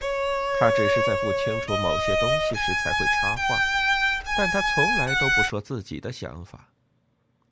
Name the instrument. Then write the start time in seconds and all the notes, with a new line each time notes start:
violin
0.01 C#5
1.67 D#5
2.54 G#5
3.36 G5
4.26 G#5
5.07 F#5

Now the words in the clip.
他只是在不清楚某些东西时才会插话，但他从来都不说自己的想法。